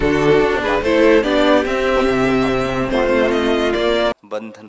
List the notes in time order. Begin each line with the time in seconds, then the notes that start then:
0.00 D3 D4 F#4 A4
0.39 D4
0.61 G#4 B4
0.82 A3 E4 A4 C5
1.23 B3 D4 G4 D5
1.65 C4 E5
2.06 C3
2.89 A3 F4 C5
3.31 D#5
3.73 A#3 D5